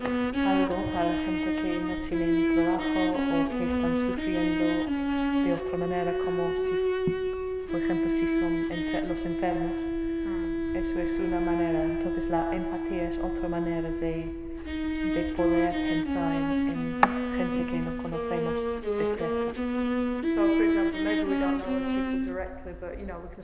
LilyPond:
\new Staff \with { instrumentName = "viola" } { \time 4/4 \tempo 4 = 86 b8 cis'8 dis'2 e'4 | dis'8 cis'8 b4 dis'4 cis'4 | fis'2. e'4~ | e'8 dis'8 e'2.~ |
e'1~ | e'4 dis'4 e'8 dis'8 cis'4 | b2 ais4 gis8 ais8 | b4 e'4 dis'8 cis'8 c'4 | }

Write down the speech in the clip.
algo para la gente que no tienen trabajo o que están sufriendo de otra manera, como si, por ejemplo, si son enfer- los enfermos. Eso es una manera. Entonces la empatía es otra manera de, de poder pensar en, en gente que no conocemos de cerca. So, for example, maybe we don't know those people directly, but you know, we can